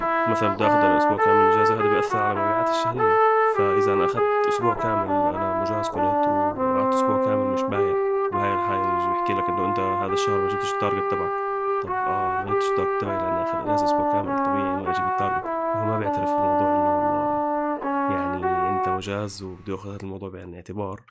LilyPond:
\new Staff \with { instrumentName = "trombone" } { \time 4/4 \tempo 4 = 101 e'4 d'4 a'4 gis'8 fis'8 | e'4 a'4 g'4 gis'8. f'16 | e'8 d'8 e'4 d'4 c'4~ | c'4 g'4 f'2~ |
f'4 g'2. | fis'4 g'4 e'4 d'4 | cis'4 fis'4 e'4 d'4~ | d'2 cis'4 fis'4 | }